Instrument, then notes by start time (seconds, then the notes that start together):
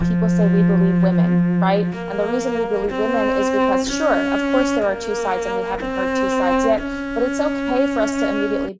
cello
0.00 F3
1.93 A#3
2.90 C4
3.88 C#4
4.82 A#3
5.80 C4
6.78 C#4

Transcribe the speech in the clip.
people say we believe women right and the reason we believe women is because sure of course there are two sides and we haven't heard two sides yet but it's okay for us to immediately